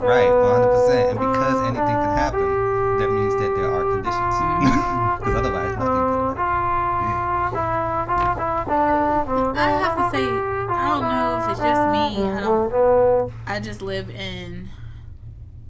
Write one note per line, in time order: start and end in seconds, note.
0.00 1.15 B3
1.17 1.74 C4
1.75 2.32 D4
2.32 4.04 G4
4.04 5.19 F4
5.22 5.78 G4
5.78 6.35 C4
6.36 7.52 F4
7.54 8.07 E4
8.07 8.36 F4
8.38 8.66 E4
8.68 9.26 D4
9.26 9.55 C4
9.55 9.82 D4
9.82 9.97 E4
9.97 10.11 F4
10.14 10.68 G4
10.68 10.97 F4
11.00 11.58 E4
11.58 12.12 D4
12.12 12.41 G3
12.42 12.70 A3
12.70 13.27 B3